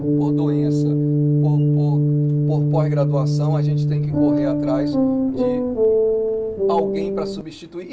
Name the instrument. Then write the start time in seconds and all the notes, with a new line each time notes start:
tuba
0.00 D3
4.12 D4
4.92 C4
5.37 B3
5.75 A3
6.56 G3